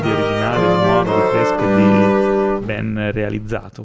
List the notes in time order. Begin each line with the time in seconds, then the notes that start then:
0.00 D#3 G4 A#4 D#5
0.51 F3 F4 G#4 D5
0.80 G4
1.05 F#3 D#4 A4 C5
1.33 D4
1.58 G3 G4 B4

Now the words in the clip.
di originale, di nuovo, di fresco e di ben realizzato,